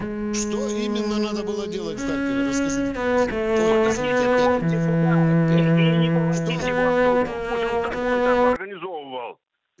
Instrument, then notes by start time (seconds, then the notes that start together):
cello
0.00 G#3
1.97 C#4
2.95 B3
3.30 A3
3.95 B3
4.61 E3
6.61 B3
7.26 A#3
7.93 B3